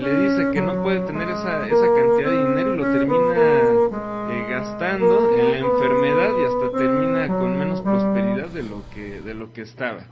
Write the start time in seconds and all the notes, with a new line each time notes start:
0.00 C#4
0.54 F#3
1.12 G#3
1.68 A#3
2.22 C4
2.79 C#4
3.07 B3
3.34 A#3
3.90 G#3
4.99 A#3
5.60 B3
6.71 C4
7.27 F#3
7.84 G3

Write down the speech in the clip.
le dice que no puede tener esa, esa cantidad de dinero y lo termina eh, gastando en la enfermedad y hasta termina con menos prosperidad de lo que de lo que estaba.